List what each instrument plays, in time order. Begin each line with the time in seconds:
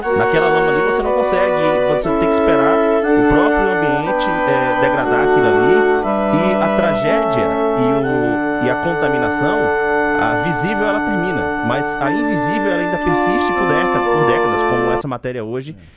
0.00 bassoon A#3, saxophone F#4, viola C#5, clarinet F#5
1.03 bassoon B3, viola B4, clarinet D5
2.01 bassoon C#4, saxophone E4, viola A4, clarinet E5
3.01 bassoon D4, saxophone D4, clarinet F#5
4.03 bassoon B3, viola B4, clarinet G5
5.03 bassoon A3, viola F#4, clarinet F#5
6.02 bassoon G3, viola B4, clarinet E5
7.00 bassoon A3, saxophone C#4, viola A4
8.02 bassoon D3, saxophone D4, clarinet F#5
12.01 bassoon D4, clarinet A5
13.01 saxophone F4, viola D5
13.53 bassoon C4
14.03 bassoon A#3
14.49 bassoon A3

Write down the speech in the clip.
Naquela lama ali você não consegue, você tem que esperar o próprio ambiente eh, degradar aquilo ali. E a tragédia e, o, e a contaminação, a visível ela termina, mas a invisível ela ainda persiste por décadas, por décadas como essa matéria hoje